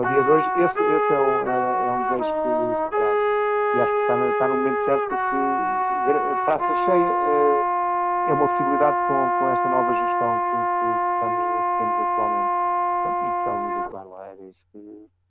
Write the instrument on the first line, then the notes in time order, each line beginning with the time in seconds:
trombone
0.03 F#4
0.75 G#4
1.45 F#4
2.18 D#4
2.91 G#4
5.09 F#4
6.58 F4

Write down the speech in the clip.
Ao dia 2, esse, esse é, um, é, é um desejo que, que, trago. E acho que está, na, está no momento certo porque praça cheia... Uh, é uma possibilidade com, com esta nova gestão que, que estamos, temos atualmente. Pronto, e estávamos de atuar lá, era isso que